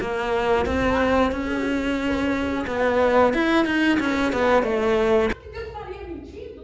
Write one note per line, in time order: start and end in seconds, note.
0.00 0.65 A#3
0.65 1.31 C4
1.31 2.65 C#4
2.67 3.33 B3
3.33 3.65 E4
3.65 3.98 D#4
3.99 4.32 C#4
4.32 4.63 B3
4.63 5.29 A3